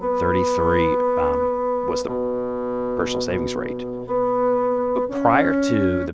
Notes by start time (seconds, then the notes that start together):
0.00 B3
2.06 B2
4.06 B3
5.08 C#4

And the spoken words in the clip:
33 um, was the personal savings rate. But prior to the